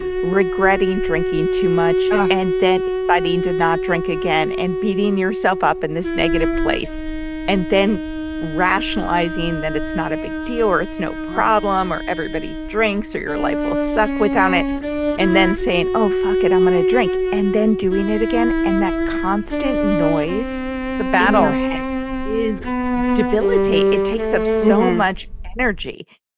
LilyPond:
\new Staff \with { instrumentName = "viola" } { \time 4/4 \tempo 4 = 77 fis'1~ | fis'2.~ fis'8. e'16~ | e'8. dis'2.~ dis'16~ | dis'1~ |
dis'4 d'4 cis'4 d'8 e'8 | fis'2. e'4~ | e'4 d'4 c'2~ | c'4 b4 g4 a4 | }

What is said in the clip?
regretting drinking too much uh. and then deciding to not drink again and beating yourself up in this negative place and then rationalizing that it's not a big deal or it's no problem or everybody drinks or your life will suck without it and then saying oh fuck it i'm going to drink and then doing it again and that constant noise the battle in your head is debilitate it takes up so mm-hmm. much energy